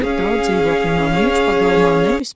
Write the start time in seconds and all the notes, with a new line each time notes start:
0.00 C#4 G#4 F5
1.11 G#4 C#5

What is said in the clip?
ir daudz dzīvokļu namu iekšpagalmā, nevis